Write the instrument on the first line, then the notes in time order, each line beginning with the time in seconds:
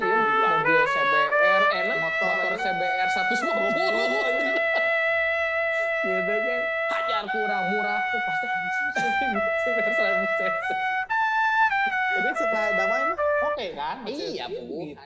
trumpet
0.01 A4
0.64 B4
0.85 C#5
1.30 D5
1.72 E5
2.57 F#5
3.41 E5
7.26 F#5
8.94 G5
9.34 E5
10.62 F#5
11.09 A5
11.70 G5
11.91 F#5
12.34 E5
13.17 D5